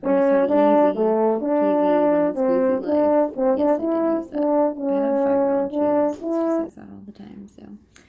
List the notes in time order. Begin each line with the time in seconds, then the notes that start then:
0.03 C#4
0.48 D4
0.94 A3
1.40 D4
2.34 C4
2.85 D4
3.36 C4
3.57 D4
3.78 E4
4.33 D4
4.75 C#4
5.70 D4
6.21 E4